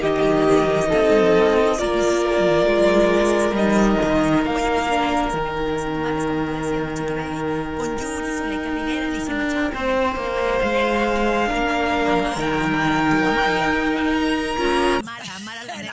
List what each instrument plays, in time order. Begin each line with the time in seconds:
0.00 cello D#3, viola D#4, violin G4 D#5
0.88 violin A4
0.95 cello C4
1.77 cello A#3, viola F4, violin A#4 D5
2.66 cello G#3
3.51 cello G3, violin D#5
3.57 viola D#4
4.02 cello D#3
4.44 cello A#3, violin F5
4.88 viola D4
5.31 cello D#3, viola D#4, violin G5
7.98 cello D#4
9.27 cello D4
9.73 cello C4, violin C5
10.15 cello A#3
10.59 cello G#3, violin F5
11.46 cello A#3, viola D4, violin A#4
12.36 cello D#3, viola D#4, violin G5
13.24 cello D#4
14.14 violin A#5
14.57 cello C#4, viola F4